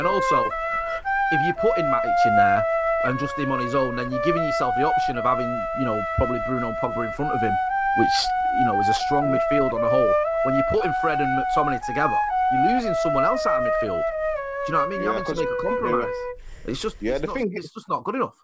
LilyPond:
\new Staff \with { instrumentName = "flute" } { \time 4/4 \tempo 4 = 117 c''4 e''4 g''4 e''4 | f''4 e''4 cis''2 | d''8 e''8 fis''4 e''2~ | e''2 fis''4 g''4 |
fis''4 g''8 fis''8 e''4 d''4 | e''4 fis''2 gis''4 | fis''4 e''4 dis''4 e''8 dis''8 | cis''2 b'2 | }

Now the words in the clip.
And also, if you put in Matic in there and just him on his own, then you're giving yourself the option of having you know probably Bruno and Pogba in front of him, which you know is a strong midfield on the whole. When you're putting Fred and McTominay together, you're losing someone else out of midfield. Do you know what I mean? You're having to make a compromise. It's just Yeah, it's, the not, thing it's just not good enough.